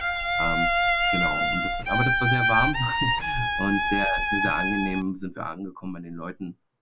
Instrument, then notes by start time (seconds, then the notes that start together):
violin
0.00 F5
1.85 G5
2.74 A#5
3.21 G#5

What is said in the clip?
Ähm, genau, und das, aber das war sehr warm und sehr, sehr, sehr angenehm sind wir angekommen bei den Leuten.